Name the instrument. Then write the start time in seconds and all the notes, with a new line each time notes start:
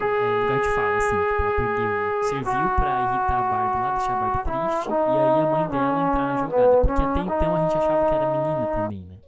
trombone
0.00 G#4
2.45 F#4
4.46 E4
4.89 D#4
5.69 C#4
6.49 B3
6.85 C#4
7.28 D#4